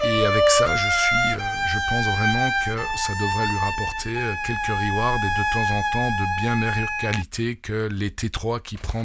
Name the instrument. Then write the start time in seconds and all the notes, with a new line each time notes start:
violin
0.00 D5
0.66 F5
1.38 G5
2.76 A5
4.13 G#5